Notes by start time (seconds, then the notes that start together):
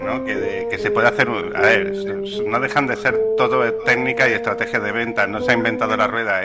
0.00 C4
0.41 A#3
0.77 G#3
1.56 G3
2.31 G#3
3.08 A3
3.83 A#3
5.37 B3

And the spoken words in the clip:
¿no? Que, que se puede hacer, a ver, no dejan de ser todo técnica y estrategia de venta, no se ha inventado la rueda,